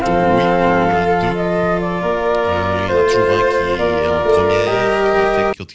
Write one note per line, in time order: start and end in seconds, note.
0.00 2.02 F3
0.00 0.89 C4
0.00 2.01 A4
0.00 1.32 F5
0.92 4.66 F4
1.35 1.79 D#5
1.80 2.87 D5
2.01 2.90 A#3
2.01 2.89 A#4
2.87 3.77 A3
2.87 3.76 C5
2.87 3.78 C5
3.77 4.21 A#3
3.77 5.53 A#4
3.77 4.64 D5
4.23 4.66 A3
4.64 5.53 G3
4.64 5.53 G4
4.64 5.52 D#5